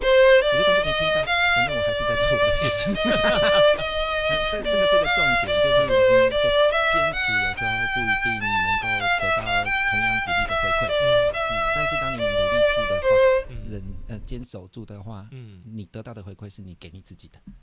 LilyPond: \new Staff \with { instrumentName = "violin" } { \time 4/4 \tempo 4 = 143 c''4 d''4 dis''4 f''4 | d''2. dis''4 | d''4 dis''2 d''4 | f''4 d''4 c''4 d''4 |
e''4 fis''4 g''2 | a''4 g''8 f''8 e''8 f''8 g''4~ | g''8 f''8 e''4 d''4 e''4~ | e''4 d''2 c''4 | }